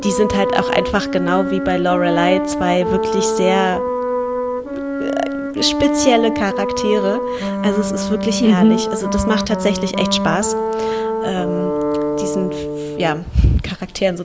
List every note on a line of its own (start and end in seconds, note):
0.00 0.92 B3
0.93 1.85 C#4
1.87 2.79 D4
2.79 3.69 A3
3.69 4.62 B3
4.64 5.54 C#4
5.54 6.46 D4
6.46 7.38 B3
7.38 8.54 G3
8.55 9.00 A3
9.00 9.47 G3
9.47 9.91 F#3
9.91 10.38 G3
10.39 11.31 A3
11.34 13.18 D3